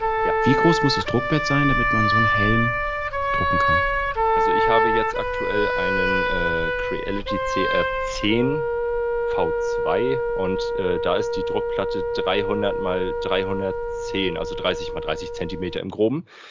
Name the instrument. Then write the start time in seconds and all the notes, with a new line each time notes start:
oboe
0.00 A4
1.05 D5
3.11 C#5
4.15 A4
5.13 B4
7.26 C5
8.28 A#4